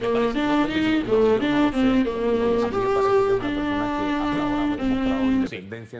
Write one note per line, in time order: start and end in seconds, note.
0.01 0.34 A#3
0.34 0.68 D4
0.68 1.02 D#4
1.07 1.40 A3
1.40 1.72 D4
1.72 2.05 C4
2.05 2.71 A#3
2.71 3.40 G4
3.41 4.78 D4
4.78 5.46 C4